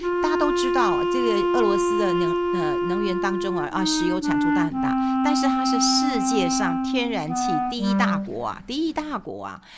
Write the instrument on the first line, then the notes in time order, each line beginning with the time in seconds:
clarinet
0.00 F4
3.69 D#4
4.19 D4
4.68 C4
7.24 B3
7.75 G3